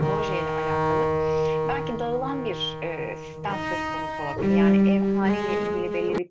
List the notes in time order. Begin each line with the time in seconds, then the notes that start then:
0.00 D#3
3.50 D#4
4.41 G3
5.28 G#3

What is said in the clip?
proje ile alakalı. Belki dağılan bir e, sistem söz konusu olabilir. Yani evhane ile ilgili belli bir